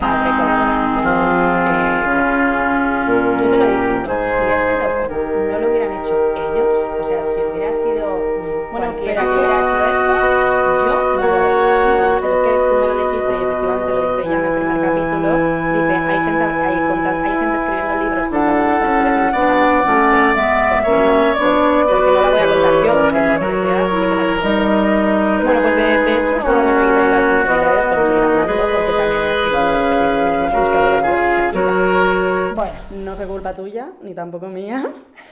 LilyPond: <<
  \new Staff \with { instrumentName = "flute" } { \time 4/4 \tempo 4 = 59 gis'2. ais'4 | c''4 ais'2.~ | ais'4 dis''2 fis''4 | dis''2 gis''2~ |
gis''2 fis''2 | e''4 d''4 cis''8 d''16 e''16 cis''4 | dis''4 b'4 cis''4 dis''4~ | dis''4 f''2 cis''4 | }
  \new Staff \with { instrumentName = "oboe" } { \time 4/4 dis'4 f'2~ f'8 g'8 | gis'4 g'2.~ | g'4 fis'2 cis''4 | b'1~ |
b'2 a'4 d''4~ | d''8 cis''4 b'4 ais'16 gis'16 ais'4~ | ais'4 gis'4 fis'2 | b'2 ais'8 gis'8 ais'4 | }
  \new Staff \with { instrumentName = "clarinet" } { \time 4/4 c'2 cis'2 | dis'1~ | dis'4 fis'2.~ | fis'2 e'2~ |
e'2. d'8 cis'8 | b8 cis'8 d'8 fis'8 g'8 cis'8 fis'8 e'8 | dis'2 cis'4 b8 dis'8 | gis'2 fis'8 f'8 fis'4 | }
  \new Staff \with { instrumentName = "bassoon" } { \time 4/4 gis4 f4 cis4 ais,4 | gis,4 dis2.~ | dis4 b,4 b4 ais4 | b4 b,4 e2~ |
e4 e'4 d'8 cis'8 b8 a8 | gis8 ais8 b4 e4 fis4 | g4 gis4 ais4 b8 ais8 | gis4 cis'4 cis4 fis4 | }
>>